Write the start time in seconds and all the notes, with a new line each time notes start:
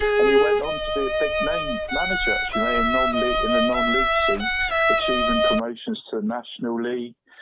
0.00 G#4
0.63 D#5
1.88 F#5
2.52 E5
3.12 D#5
3.73 E5
4.39 F#5
4.70 E5
4.99 D#5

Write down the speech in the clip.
and he went on to be a big name manager, actually, mate, in non-league in the non-league scene, achieving promotions to the National League,